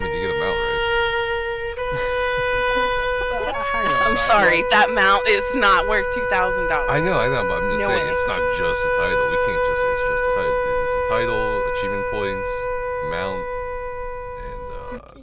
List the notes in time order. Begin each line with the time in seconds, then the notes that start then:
0.00 A#4
1.76 B4
3.52 C#5
4.41 B4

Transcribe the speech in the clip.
mean, you get a mount, right? Uh, hang on. I'm right, sorry, like- that mount is not worth two thousand dollars. I know, I know, but I'm just No saying way. it's not just a title. We can't just say it's just a title. It's, it's a title, achievement points, mount, and uh.